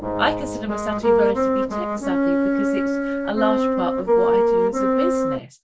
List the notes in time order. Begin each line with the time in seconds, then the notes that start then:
0.00 G#2
0.67 G#3
1.02 A#3
1.34 C4
1.69 G#3
1.99 C#4
3.34 C4
4.06 A#3
4.72 C4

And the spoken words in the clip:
I consider myself to be relatively tech savvy because it's a large part of what I do as a business.